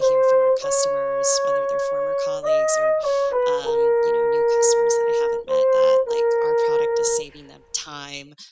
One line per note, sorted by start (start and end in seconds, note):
0.00 0.61 C5
0.61 2.43 C#5
2.43 3.03 D#5
3.03 3.31 C#5
3.31 3.62 B4
3.64 5.46 A#4
5.47 6.06 C5
6.06 7.27 A#4